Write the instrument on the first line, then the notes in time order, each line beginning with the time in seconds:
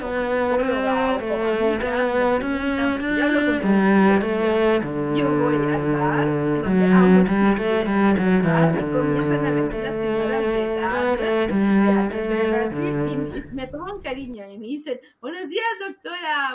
cello
0.00 B3
0.59 C4
1.20 A3
1.82 B3
2.41 C#4
3.00 D4
3.63 G3
4.21 A3
4.83 D3
6.65 F#3
7.27 G3
7.58 A3
7.85 G3
8.18 F#3
8.44 E3
8.80 D3
9.71 A3
10.90 B3
11.18 A3
11.50 G3
12.12 A3
12.70 D3